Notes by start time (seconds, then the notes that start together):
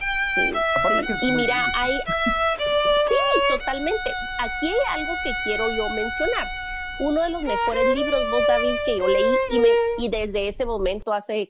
0.00 G5
0.54 E5
1.02 F#5
2.06 E5
2.58 D5
3.07 C#5
3.60 F#5
7.45 A#4
7.72 C5
7.96 D5
9.00 C5
9.49 A#4